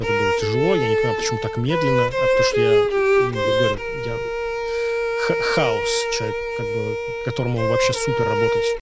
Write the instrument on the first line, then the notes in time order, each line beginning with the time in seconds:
violin
0.02 A#4
0.39 A4
1.68 B4
2.11 C5
2.52 G#4
2.90 G4
3.34 C5
3.76 A#4
7.57 C5
7.93 A#4